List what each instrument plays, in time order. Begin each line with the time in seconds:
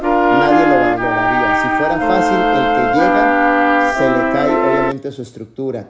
0.00 bassoon D4, clarinet F4, oboe A#4, flute F5
0.49 oboe G#4
0.96 bassoon D#4, clarinet D#4, oboe G4
1.03 flute G5
1.97 bassoon A3, oboe C5, flute F5
2.93 bassoon B3, clarinet D4, oboe G4
3.92 bassoon C4, clarinet E4, flute E5
4.44 clarinet F4, oboe A4